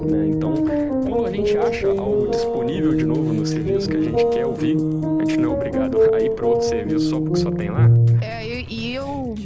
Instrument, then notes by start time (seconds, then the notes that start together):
tuba
0.00 D#3
0.44 D#4
0.68 D4
0.89 C4
1.11 A#3
1.36 G#3
1.59 A#3
1.81 G3
2.03 G#3
2.28 A#3
2.74 D#3
3.64 G3
3.84 D#3
4.13 A#3
4.57 D#3
5.01 D#4
5.48 C#4
5.73 C4
5.93 A3
6.41 A#3
6.84 D#3
7.29 F3
7.76 A#2